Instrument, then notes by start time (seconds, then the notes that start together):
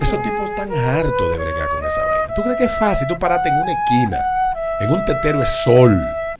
flute
0.00 G#4
0.68 A#4
0.90 B4
1.37 C#5
1.81 D#5
2.28 E5
3.21 F#5
3.62 G#5
4.10 F#5
4.54 E5